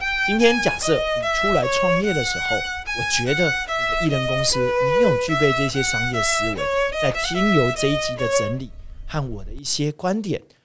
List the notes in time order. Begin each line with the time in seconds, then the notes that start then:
0.00 G5
0.39 G#5
0.81 D#5
1.22 E5
1.62 C#5
2.03 F#5
2.86 G#5
3.26 F#5
3.67 E5
4.09 D#5
4.51 B4
5.28 E5
5.73 F#5
6.13 E5
6.57 C#5
6.92 D#5
7.14 E5
7.24 F#5
7.34 E5
7.76 D#5
8.18 C#5